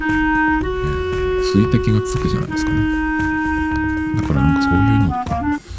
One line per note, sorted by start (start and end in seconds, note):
0.00 0.61 D#4
0.61 2.47 F#4
2.47 4.32 D#4
4.32 5.08 C#4
5.08 5.24 B3
5.27 5.41 A#3
5.41 5.57 D4